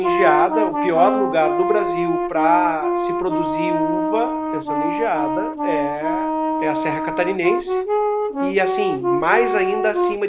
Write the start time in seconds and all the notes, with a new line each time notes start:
0.01 F4
0.47 D#4
0.70 D4
0.92 C4
1.37 F4
2.32 D#4
2.78 F4
3.25 D#4
4.63 D4
5.10 D#4
5.54 D4
5.99 D#4
7.39 F4
7.63 F#4
7.84 G#4
8.30 C#4
8.54 F#4
8.99 F4
9.24 F#4
9.91 F4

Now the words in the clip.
em geada, o pior lugar do Brasil para se produzir uva, pensando em geada, é é a Serra Catarinense, e assim, mais ainda acima